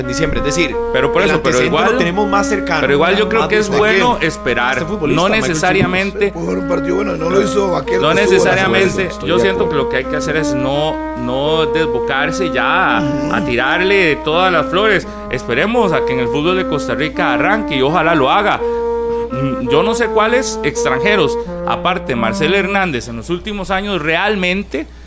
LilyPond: \new Staff \with { instrumentName = "bassoon" } { \time 4/4 \tempo 4 = 84 cis'8 c'8 ais4 gis4 cis'4 | fis4 gis2.~ | gis4 cis'4 c'4 ais4 | gis4 ais4 c'8 d'8 dis'4 |
ais4 c'4 d'4 dis'4 | c'4 gis4 ais4 c'4 | d'4 dis'4 ais4 c'8 ais8 | a4 ais4 f4 g4 | }